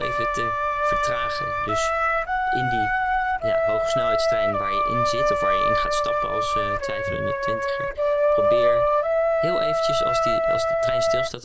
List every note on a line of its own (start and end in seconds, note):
0.00 1.68 D5
1.68 2.24 E5
2.25 3.39 F#5
3.40 4.52 E5
4.52 6.79 D5
6.80 7.93 C#5
7.97 9.02 D5
9.02 11.28 E5